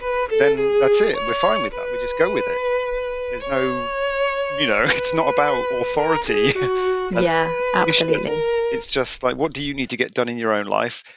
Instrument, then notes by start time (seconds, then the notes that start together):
violin
0.00 B4
0.29 A4
0.57 G#4
1.13 C#5
1.71 B4
3.40 C#5
4.84 B4
5.96 A#4
6.26 G#4
6.55 F#4
7.13 B4
8.26 A#4